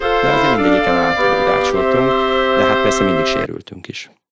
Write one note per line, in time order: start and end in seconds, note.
0.00 0.29 F4
0.00 1.13 A4
0.00 0.57 C5
0.00 1.73 F5
0.29 0.58 E4
0.57 0.85 D4
0.57 1.73 D5
0.85 1.14 C4
1.16 1.73 B3
1.16 3.45 G4
1.73 3.45 C4
1.73 3.45 C5
1.73 3.45 E5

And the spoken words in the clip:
de azért mindegyiken átbukdácsoltunk, de hát persze mindig sérültünk is.